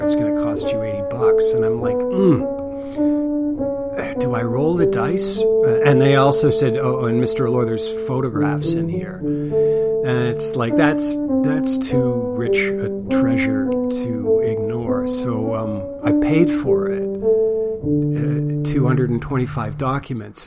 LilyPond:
\new Staff \with { instrumentName = "tuba" } { \time 4/4 \tempo 4 = 101 d'4 cis'4 a4 b4 | cis'4 d'4 cis'4 b4 | g4 a2.~ | a2 d8 e8 fis8 d8 |
a2 d'4 c'4 | b4 g4 c'4 b4 | a4 b4 cis'4 d'4 | g4 a4 d2 | }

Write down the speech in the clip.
It's going to cost you 80 bucks. And I'm like, mm, Do I roll the dice? Uh, and they also said, Oh, and Mr. Allore, there's photographs in here. And it's like, that's that's too rich a treasure to ignore. So um, I paid for it. Uh, 225 documents,